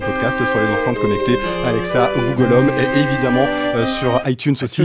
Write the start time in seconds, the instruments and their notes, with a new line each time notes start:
0.00 tuba C4, viola D#4, oboe G4, violin C5
0.71 tuba A#3
0.93 tuba G#3, oboe C5
1.17 tuba G3
1.42 tuba F3, viola G#4, violin D5
1.88 tuba G3, viola G4, oboe B4
2.13 viola F4
2.35 tuba C3, viola D#4, oboe G4, violin C5
2.84 tuba C4
3.29 tuba B3, viola D4, violin D5
3.75 viola C4, tuba C4, violin D#5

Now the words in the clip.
podcast sur les enceintes connectées, Alexa, Google Home, et évidemment euh, sur iTunes aussi.